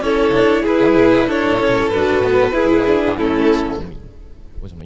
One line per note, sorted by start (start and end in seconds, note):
0.00 0.32 C#4
0.00 1.92 E4
0.00 0.62 A4
0.00 0.64 C#5
0.32 0.64 D4
0.62 1.27 E4
0.62 1.25 G#4
0.62 1.29 B4
1.27 1.59 D4
1.27 2.54 A4
1.27 1.89 C#5
1.59 1.91 C#4
1.89 2.23 D4
1.89 2.52 F#4
1.89 3.15 B4
2.23 2.52 B3
2.52 2.83 E4
2.52 3.15 E4
2.52 3.17 G#4
2.86 3.18 D4
3.17 3.80 A3
3.17 3.81 C#4
3.17 3.80 E4
3.17 3.81 A4